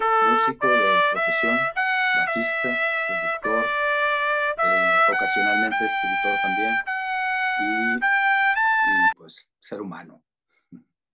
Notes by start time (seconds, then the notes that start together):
0.00 A4
0.61 D5
1.15 E5
1.75 F#5
2.26 E5
3.42 D5
4.57 E5
5.12 F#5
5.70 G5
6.85 F#5
8.00 G5
8.55 A5